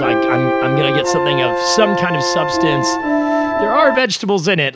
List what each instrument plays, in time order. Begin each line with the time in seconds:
0.00 tuba E4, trombone G4, horn C5, trumpet G5
1.01 tuba F4, trombone F4, trumpet A5
2.52 tuba E4
3.01 tuba D4, trombone E4, horn E5
3.55 tuba C#4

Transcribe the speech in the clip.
Like I'm, I'm going to get something of some kind of substance. There are vegetables in it.